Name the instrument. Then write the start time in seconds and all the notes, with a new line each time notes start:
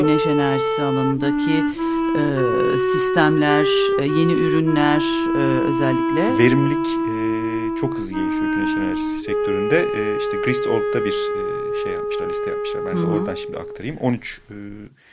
clarinet
0.00 A4
1.15 D4
1.74 E4
2.33 F#4
3.45 G4
4.04 F#4
4.62 E4
8.09 D#4
9.22 G#4